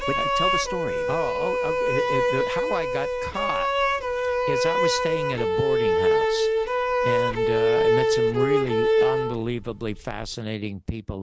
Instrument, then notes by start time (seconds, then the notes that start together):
violin
0.00 C#5
0.65 B4
3.34 C#5
4.01 B4
5.36 A4
6.66 B4
7.35 A4
8.33 G#4
8.68 A4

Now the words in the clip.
But tell the story. Oh, oh okay. It- the- how I got caught is I was staying at a boarding house. And uh, I met some really unbelievably fascinating people.